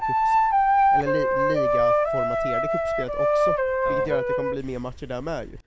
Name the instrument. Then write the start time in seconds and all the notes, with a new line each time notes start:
flute
0.00 A5
0.51 G5
1.05 C5
1.54 D5
2.05 E5
3.07 D5
3.56 C5
4.08 B4